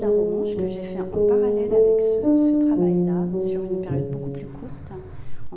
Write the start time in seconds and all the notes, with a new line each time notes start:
0.00 G#3
0.56 F#3
1.13 G#3
1.69 A3
2.23 D4
2.76 F3
3.31 F#3
3.89 C#3